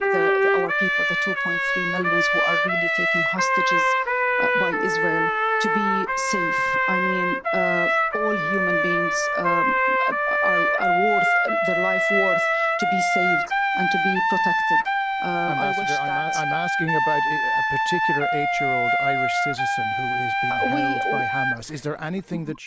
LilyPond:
\new Staff \with { instrumentName = "trumpet" } { \time 4/4 \tempo 4 = 89 g'4 d''4 cis''4 d''4 | e''4 c''4 b'4 a'4~ | a'4 c''2 e''4 | d''2 c''4 d''4 |
f''4 e''2 f''4 | g''4 a''4 g''2~ | g''4 a''2 f''4~ | f''4 g''2. | }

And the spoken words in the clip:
the, the, our people, the 2.3 millions who are really taken hostages uh, by Israel to be safe. I mean, uh, all human beings um, are, are worth their life worth to be saved and to be protected. Um, Ambassador, I'm, I'm, asking about a particular eight-year-old Irish citizen who is being uh, held by Hamas. Is there anything that